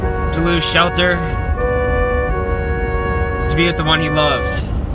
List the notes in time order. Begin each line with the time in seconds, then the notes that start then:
0.00 F#3 F#4 A#4 C#5
1.56 B3 B4 D5
2.30 F#3 A#4 C#5
3.83 B3 B4 D5
4.23 C#4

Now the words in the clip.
to lose shelter, to be with the one he loved.